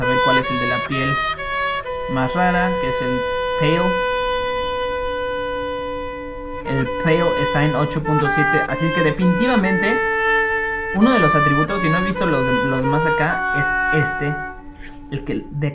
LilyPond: \new Staff \with { instrumentName = "oboe" } { \time 4/4 \tempo 4 = 131 b'4 cis''4 dis''4 cis''4 | b'1~ | b'1~ | b'2~ b'8 ais'8 b'4~ |
b'4. a'8 g'4 c''4 | b'4 a'2. | d''4. cis''4 b'4. | ais'4 fis'2. | }